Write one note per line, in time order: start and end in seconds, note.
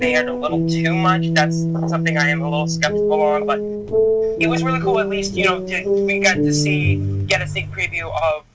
0.00 0.48 B3
0.48 2.88 E3
2.88 3.85 G#3
3.90 4.37 A3
4.37 4.82 E3
4.82 5.31 G3
5.35 5.84 F#3
5.84 6.32 G3
6.34 6.82 D3
6.82 7.31 G2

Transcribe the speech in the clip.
they aired a little too much. That's something I am a little skeptical on. But it was really cool. At least you know to, we got to see get a sneak preview of